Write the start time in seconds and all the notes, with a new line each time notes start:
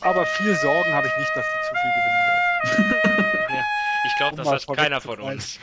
0.02 D#5
1.74 F5
2.60 D#5
3.48 G#5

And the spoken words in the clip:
Aber viel Sorgen habe ich nicht, dass sie zu viel gewinnen werden. ja, ich glaube, das hat keiner von uns.